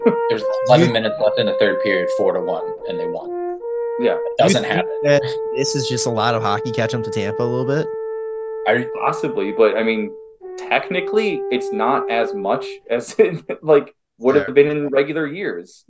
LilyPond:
\new Staff \with { instrumentName = "horn" } { \time 4/4 \tempo 4 = 150 ais'4 c''4 ais'8 dis''8 c''4~ | c''2 ais'8 a'8 ais'4 | f'4 ais'2 a'4~ | a'1~ |
a'1~ | a'1~ | a'2 fis'4 g'4~ | g'1 | }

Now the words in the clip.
There's 11 minutes left in the third period, four to one, and they won. Yeah. It doesn't happen. this is just a lot of hockey catch up to Tampa a little bit. I Possibly, but I mean, technically, it's not as much as it like would have been in regular years.